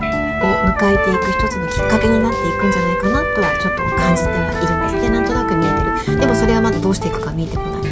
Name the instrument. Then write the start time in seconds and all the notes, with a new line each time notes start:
trumpet
0.00 E5
0.75 D5
1.13 C5
1.51 B4
2.28 C5
3.02 D5
3.78 C5
4.15 B4
4.54 A4
4.92 G4
5.30 A4
6.07 G4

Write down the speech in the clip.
を迎えていく一つのきっかけになっていくんじゃないかなとはちょっと感じてはいるんです。ねなんとなく見えてる。でもそれはまだどうしていくか見えてこない。